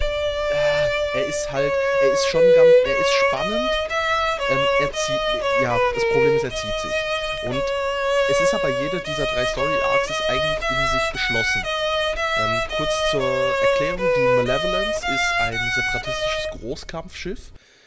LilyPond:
\new Staff \with { instrumentName = "violin" } { \time 4/4 \tempo 4 = 116 d''2. cis''4~ | cis''8 b'4 cis''4 dis''4 e''8~ | e''8 cis''4 dis''4 cis''8 b'8 ais'8~ | ais'8 dis''2 cis''4.~ |
cis''4. dis''4 cis''4 dis''8~ | dis''8 e''4 fis''4 dis''4 e''8~ | e''8 dis''4 cis''4. b'4 | dis''4 f''4 fis''4 dis''4 | }